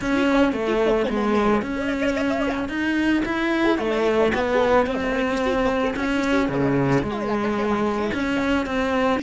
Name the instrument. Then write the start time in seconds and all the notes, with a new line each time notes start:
cello
0.00 C#4
0.52 A3
1.10 G#3
1.61 C#4
2.68 D#4
3.25 E4
3.78 A3
4.34 B3
4.86 C4
5.96 C#4
6.48 C#3
7.02 G#3
8.13 C#4
8.66 C4